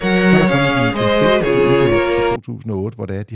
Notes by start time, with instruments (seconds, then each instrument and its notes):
0.00 cello F#3, viola A#4, violin C#5 F#5
0.47 cello C#4, viola G#4, violin F5
0.93 cello G#3, violin C5 D#5
1.20 viola F#4
1.41 cello C#3, viola F4, violin G#4 C#5
1.90 cello A#3, violin A#4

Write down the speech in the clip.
Så er der kommet den, den faceliftede udgave af Peugeot 2008, hvor det er, de